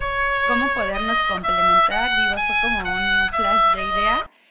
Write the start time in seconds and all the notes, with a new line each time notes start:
0.00 C#5
0.93 D#5
1.43 E5
1.90 F#5
2.36 G#5
2.84 F#5
3.32 E5
3.76 D#5